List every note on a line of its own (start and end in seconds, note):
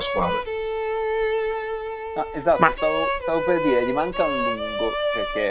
0.00 0.21 C#5
0.22 0.45 B4
0.45 2.51 A4
2.52 2.75 B4
2.77 3.20 C#5
3.20 4.12 B4
4.12 4.57 C#5
4.57 5.48 D5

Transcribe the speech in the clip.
squadra Ah, esatto, Ma- stavo, stavo per dire, gli manca un lungo perché è